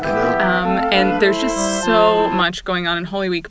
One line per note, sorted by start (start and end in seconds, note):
0.00 0.61 E3
0.00 0.61 B3
0.00 0.62 G4
0.00 0.59 E5
0.59 1.53 A3
0.59 0.91 C4
0.59 0.92 A4
0.59 1.20 F5
0.92 1.23 D4
0.92 1.22 B4
1.20 1.81 E4
1.20 2.42 C5
1.20 1.81 E5
1.55 1.83 G3
1.81 2.42 F3
1.81 2.11 F4
1.81 2.42 A5
2.13 2.42 E4